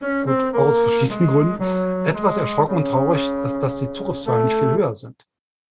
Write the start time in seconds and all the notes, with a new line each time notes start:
0.01 C#4
0.26 C4
0.52 A#3
1.09 G#3
1.59 F#3
2.13 G#3
2.67 C#3
4.25 A3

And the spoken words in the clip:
gut, aus verschiedenen Gründen, etwas erschrocken und traurig, dass, dass die Zugriffszahlen nicht viel höher sind.